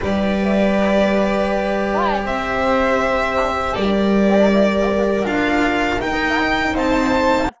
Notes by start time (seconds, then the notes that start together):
0.00 G3 G4 B4 D5
2.24 C4 C5 E5
3.75 G3 A#4 D5
5.24 D4 F4 F5
6.00 D#4 G5
6.73 C4 C5 A5